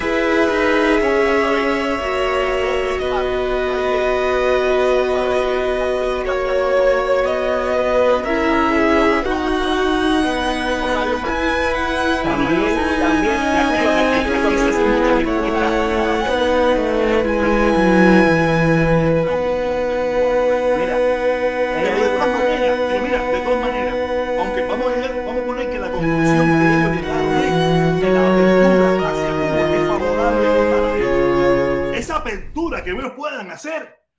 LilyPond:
<<
  \new Staff \with { instrumentName = "violin" } { \time 4/4 \tempo 4 = 60 e''2. dis''4~ | dis''2~ dis''16 cis''4 dis''8.~ | dis''16 e''4 fis''2 gis''8 fis''16~ | fis''16 gis''2. fis''8.~ |
fis''4~ fis''16 gis''2 fis''8.~ | fis''1~ | fis''2 gis''4 fis''4 | cis''4 dis''4 c''4 cis''4 | }
  \new Staff \with { instrumentName = "violin" } { \time 4/4 b'4 cis''2 b'4~ | b'2~ b'16 cis''4. b'16~ | b'16 ais'8 gis'8 fis'4 b'4.~ b'16~ | b'4~ b'16 dis''4 gis'4 cis''8.~ |
cis''16 b'2.~ b'8.~ | b'1~ | b'1 | ais'2 gis'2 | }
  \new Staff \with { instrumentName = "viola" } { \time 4/4 gis'2 fis'2~ | fis'1~ | fis'16 e'4 dis'2 e'8.~ | e'4~ e'16 dis'4 e'4.~ e'16~ |
e'16 dis'4 e'2 dis'8.~ | dis'1~ | dis'2 e'4 fis'4~ | fis'4. f'8 dis'4 f'4 | }
  \new Staff \with { instrumentName = "cello" } { \time 4/4 e'8 dis'8 cis'4 ais4 b4~ | b2~ b16 ais4 b8.~ | b16 cis'4 dis'4 b4 e'8.~ | e'8. dis'8 cis'8 c'8 cis'8 b8 a8.~ |
a16 b8 a8 gis8 fis8 e4 b8.~ | b1~ | b2 e4 dis8 e8 | fis4 dis4 gis4 cis4 | }
>>